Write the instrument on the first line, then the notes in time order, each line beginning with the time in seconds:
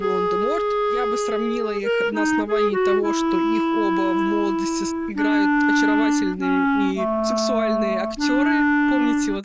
clarinet
0.00 G#4
1.82 A#4
2.12 D#4
2.45 G#4
2.71 F#4
3.01 E4
5.14 D4
6.37 C#4
6.94 A3
8.16 D4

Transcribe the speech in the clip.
Волан-де-Морт. Я бы сравнила их на основании того, что их оба в молодости играют очаровательные и сексуальные актеры. Помните вот